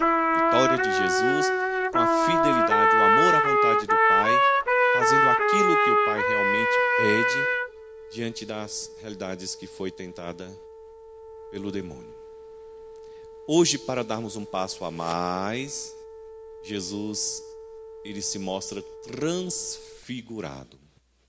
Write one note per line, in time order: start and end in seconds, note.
0.00 0.77 E4
0.77 1.92 F#4
1.94 2.70 E4
2.70 3.44 A4
3.44 3.82 G#4
3.88 4.23 A4
4.23 4.62 C#5
4.66 5.00 B4
5.00 5.38 A4
5.39 6.16 G#4
6.17 7.67 B4
7.67 19.98 A4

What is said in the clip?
vitória de Jesus com a fidelidade, o amor à vontade do Pai, fazendo aquilo que o Pai realmente pede diante das realidades que foi tentada pelo demônio. Hoje, para darmos um passo a mais, Jesus ele se mostra transfigurado.